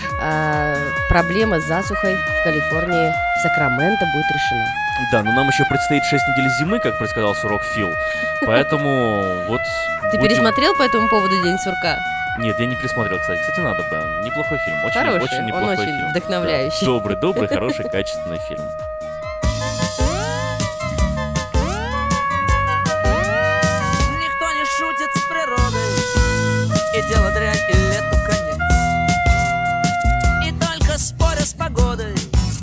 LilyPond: \new Staff \with { instrumentName = "trumpet" } { \time 4/4 \tempo 4 = 63 cis''2 dis''4 f''4 | g''4 gis''8 g''8 f''4 dis''4~ | dis''2 e''8 dis''8 cis''4 | fis''4 dis''2 e''4 |
fis''4 dis''2.~ | dis''2. cis''4 | dis''4 cis''2 b'4 | dis''2 f''2 | }